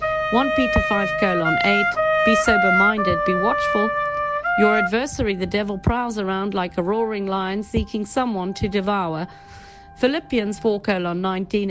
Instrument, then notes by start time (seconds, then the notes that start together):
trumpet
0.01 D#5
1.44 F5
1.95 D#5
2.45 F5
2.96 D5
4.43 F5
4.91 G5